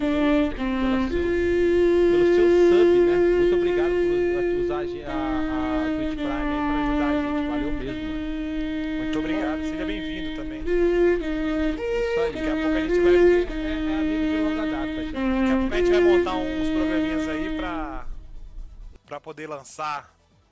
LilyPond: \new Staff \with { instrumentName = "viola" } { \time 4/4 \tempo 4 = 107 d'4 c'4 f'2~ | f'1~ | f'4 dis'2 d'4~ | d'2 dis'2~ |
dis'2. f'4 | dis'4 ais'4 dis'4 f'4 | dis'2. c'4 | f'4 dis'2. | }